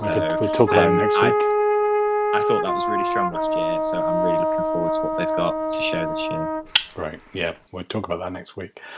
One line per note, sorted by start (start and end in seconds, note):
0.00 0.66 D#4
0.66 2.66 G#4
2.66 3.32 F4
3.32 6.66 D#4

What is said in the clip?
We So could, we'll talk about it um, next I've- week. I thought that was really strong last year, so I'm really looking forward to what they've got to show this year. Right. Yeah, we'll talk about that next week.